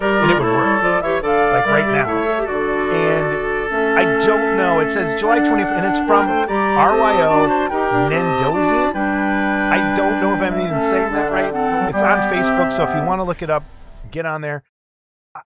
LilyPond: <<
  \new Staff \with { instrumentName = "flute" } { \time 4/4 \tempo 4 = 146 d''4 cis''4 d''8 e''8 f''4 | e''2 d''2~ | d''4 e''2.~ | e''8. fis''2 g''4 ais''16~ |
ais''8. a''2 g''4 a''16~ | a''4.~ a''16 g''2~ g''16~ | g''4. e''4. fis''8 e''8 | fis''4 d''4 e''2 | }
  \new Staff \with { instrumentName = "oboe" } { \time 4/4 ais'4 a'4. cis''8 d''4~ | d''4 cis''4 a'2~ | a'1~ | a'2~ a'8. ais'8 c''8 d''16~ |
d''8. dis''4 d''8 c''8 ais'4 dis''16~ | dis''8. d''4 b'2~ b'16~ | b'2 a'4. g'8 | a'4 g'2. | }
  \new Staff \with { instrumentName = "clarinet" } { \time 4/4 g'8 f'8 e'4 f'8 g'8 a'4 | ais'8 g'8 e'8 a'16 g'16 fis'2~ | fis'4 cis'2.~ | cis'8. d'2. g'16~ |
g'4.~ g'16 fis'4 g'4~ g'16~ | g'8. fis'4 d'2~ d'16~ | d'2 cis'4 d'4 | c'4 b4 c'4 b4 | }
  \new Staff \with { instrumentName = "bassoon" } { \time 4/4 g4 a8 g8 f8 e8 d4 | g4 a4 d2~ | d4 a2.~ | a8. d'2 ais8 a8 g16~ |
g8. c'4 d'4 dis'8 d'8 c'16~ | c'8. d'4 g2~ g16~ | g2 a4 d4~ | d8 e16 fis16 g4 c2 | }
>>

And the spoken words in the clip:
and it would work. Like right now. And I don't know. It says July 24th and it's from RYO Nendozian. I don't know if I'm even saying that right. It's on Facebook, so if you want to look it up, get on there.